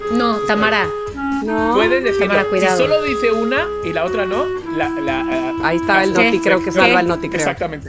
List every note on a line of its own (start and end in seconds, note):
0.00 1.14 G#4
1.14 1.43 C#4
1.44 1.73 D#4
1.75 2.01 F4
2.01 2.30 G4
2.32 4.03 G#4
4.03 4.60 F#4
4.62 7.48 E4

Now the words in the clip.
No, Tamara. No. Puedes decirlo. Si solo dice una y la otra no, la, la, Ahí está el noti creo que salva el noti creo. Exactamente.